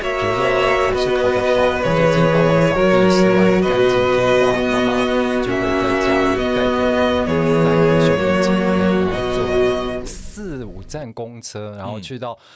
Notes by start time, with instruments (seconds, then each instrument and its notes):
0.00 cello A#3, viola F#4, violin C#5 E5
0.92 cello B3, violin B4 D#5
1.82 cello E3, viola G#4, violin C#5
2.75 cello F#3, viola F#4, violin A#4
3.62 cello B2, violin B4 D#5
4.54 viola B3, cello B3, violin F#4
5.46 cello A#3, viola C#4, violin E5
6.36 cello B3, viola B3, violin D#5
7.26 cello E3, violin G#4 C#5
8.17 cello F#3, viola A#3, violin F#4
9.11 cello B2, viola F#3, violin D#5